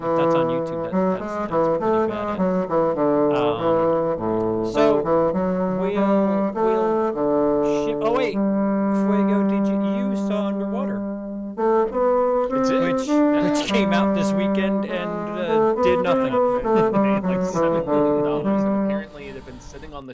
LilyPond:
\new Staff \with { instrumentName = "bassoon" } { \time 4/4 \tempo 4 = 101 e4. fis8 gis8 e8 a8 gis8 | fis8 e8 d4 e4 a,4 | d8 e8 fis4 g4 a4 | d2 g2~ |
g2.~ g8 a8 | b4 c'4 d'4 g4~ | g4 gis4 a8 b8 c'8 b8 | a8 g8 fis8 e8 d4 g4 | }